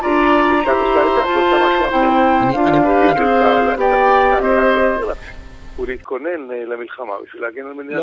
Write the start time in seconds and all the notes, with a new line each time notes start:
0.00 D4 F4 D5 A#5
0.64 E4 G4 C5
1.23 F4 A5
1.89 C4 E4 G5
2.52 D4 F4 F5
2.84 G4 B4
3.14 C4 G#4 C5
3.75 B3 G4 D5 G5
4.38 C4 C5 D#5